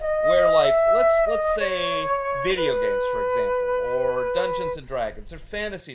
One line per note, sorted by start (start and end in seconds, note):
0.00 0.63 D#5
0.63 1.26 E5
1.26 1.58 D#5
1.58 2.54 C#5
2.56 4.79 B4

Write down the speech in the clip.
Where like let's let's say video games for example or Dungeons and Dragons or fantasy